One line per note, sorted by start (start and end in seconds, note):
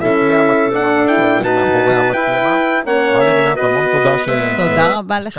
0.00 0.72 C#4
0.00 0.71 E4
0.00 1.41 A4
0.00 0.71 E5
0.72 1.42 D4
0.72 1.07 D4
0.72 1.07 F#5
1.07 1.42 E4
1.07 1.43 G5
1.41 2.14 D#4
1.41 2.12 F#4
1.41 2.83 B4
1.41 2.12 A5
2.12 2.83 E4
2.12 2.85 E4
2.12 2.83 G5
2.85 3.56 A#3
2.85 3.54 C#4
2.85 3.54 C#5
2.85 3.20 F#5
3.20 3.55 E5
3.54 4.26 B3
3.54 4.25 F#4
3.54 4.95 B4
3.54 4.26 D#5
4.26 4.96 G#3
4.26 4.96 B3
4.26 4.96 E5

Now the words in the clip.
בפני המצלמה מאשר אה, מאחורי המצלמה. מלי רינת, המון תודה ש... תודה אה, רבה לך.